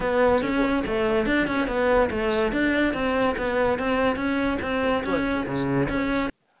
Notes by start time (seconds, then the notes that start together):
0.00 B3
0.41 C#4
0.86 A3
1.26 D4
1.47 C#4
1.67 B3
2.10 A3
2.52 D4
2.93 C4
3.37 B3
3.79 C4
4.16 C#4
4.61 C4
5.03 C#4
5.46 C#3
5.89 C#4